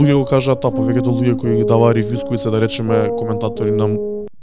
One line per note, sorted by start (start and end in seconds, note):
0.00 0.71 C#4
0.71 1.42 C4
1.43 2.13 G#3
2.13 2.84 C#4
2.87 3.55 A#3
3.55 4.26 G#3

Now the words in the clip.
луѓе го кажаа тоа, повеќето луѓе кои ги даваа ревјус кои се да речеме коментатори на